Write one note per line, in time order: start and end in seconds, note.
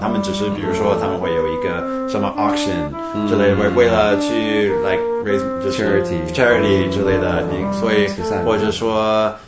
0.00 0.58 G3
0.61 1.19 A3
1.19 1.77 B3
1.77 2.33 C4
2.33 2.91 D4
2.91 3.49 E4
3.50 4.06 F4
4.06 4.64 D4
4.67 5.25 A#3
5.26 5.83 C4
5.83 6.41 F3
6.43 7.01 E3
7.02 7.59 D3
7.59 8.17 G3
8.17 8.74 A3